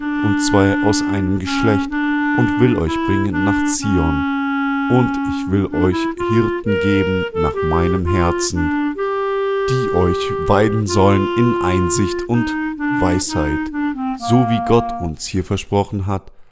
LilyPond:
\new Staff \with { instrumentName = "clarinet" } { \time 4/4 \tempo 4 = 127 d'2. cis'4 | d'2 e'4 d'4 | cis'1 | d'8 e'8 f'4 ais'4. a'8 |
g'4 f'4 d'4 g'4~ | g'2. f'4~ | f'2 dis'4 d'4 | dis'4 d'8 c'8 ais2 | }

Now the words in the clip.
und zwei aus einem Geschlecht, und will euch bringen nach Zion. Und ich will euch Hirten geben nach meinem Herzen, die euch weiden sollen in Einsicht und Weisheit. So wie Gott uns hier versprochen hat,